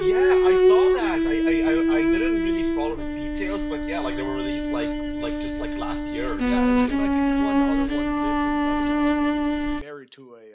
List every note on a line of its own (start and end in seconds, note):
0.00 0.98 F#4
0.99 2.95 E4
2.95 6.39 D4
6.39 6.89 B3
6.89 7.88 C#4
7.89 9.81 D4